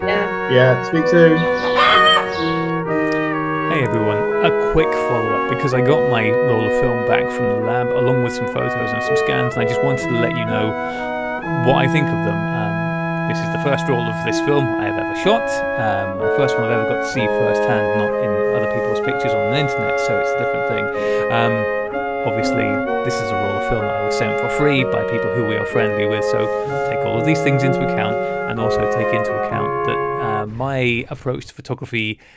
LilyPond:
<<
  \new Staff \with { instrumentName = "trumpet" } { \time 4/4 \tempo 4 = 63 cis''4 d''4 cis''4 dis''8 cis''8 | b'4 cis''4 dis''2 | b'4 dis''4 e''4 fis''4 | gis''1~ |
gis''4 fis''4 gis''4 dis''4 | f''2 dis''4 f''4 | fis''4 f''4 dis''2 | f''2 dis''4 cis''4 | }
  \new Staff \with { instrumentName = "horn" } { \time 4/4 ais'4 b'4 ais'2 | gis'4 fis'2.~ | fis'4 b'2.~ | b'1 |
cis''2 c''2 | cis''2 c''4 cis''4~ | cis''2. c''4 | cis''2 c''4 gis'4 | }
  \new Staff \with { instrumentName = "trombone" } { \time 4/4 fis'2. g'4 | dis'8 e'8 dis'8 cis'8 b2~ | b4 fis'4 b8 e'4 dis'8 | e'1~ |
e'4 dis'8 cis'8 dis'4 gis'4~ | gis'1 | fis'4 gis'4 ais'4 gis'4~ | gis'2 fis'8 f'16 fis'16 f'4 | }
  \new Staff \with { instrumentName = "tuba" } { \time 4/4 fis4 b4 fis8 e8 dis4 | gis4 ais4 b2~ | b4. a8 gis8 e8 b4 | e2. e'4 |
cis'4 a4 gis2 | cis'2 gis4 cis'8 c'8 | ais4 gis4 fis4 gis4 | cis8 dis8 f8 fis8 gis4 cis4 | }
>>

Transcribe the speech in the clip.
yeah. Yeah, speak soon. Hey everyone, a quick follow up because I got my roll of film back from the lab along with some photos and some scans, and I just wanted to let you know what I think of them. Um, this is the first roll of this film I have ever shot, um, and the first one I've ever got to see firsthand, not in other people's pictures on the internet, so it's a different thing. Um, obviously, this is a roll of film that I was sent for free by people who we are friendly with, so take all of these things into account and also take into account that uh, my approach to photography